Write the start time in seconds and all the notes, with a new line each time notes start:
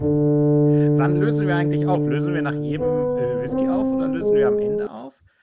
0.00 D3
2.78 B3
3.49 C4
4.19 G#3